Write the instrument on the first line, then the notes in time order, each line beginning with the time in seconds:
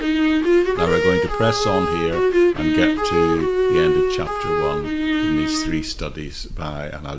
viola
0.00 D#4
0.44 F4
0.65 F#4
0.76 G#4
0.86 A#4
1.28 G#4
2.13 F#4
2.32 F4
2.57 D#4
2.97 G#4
3.40 F#4
4.25 G#4
4.83 D#4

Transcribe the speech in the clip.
Now we're going to press on here and get to the end of chapter 1 in these three studies by, and I'll